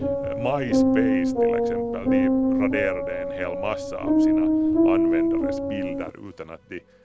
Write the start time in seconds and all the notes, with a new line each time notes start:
0.00 C#4
0.70 C4
1.35 A#3
2.05 C4
2.70 C#4
4.06 D#4
4.74 E4
5.40 C#4